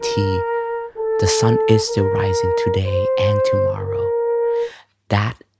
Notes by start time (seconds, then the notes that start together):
0.00 A#4
0.95 A4
1.87 A#4
2.83 C5
3.77 A#4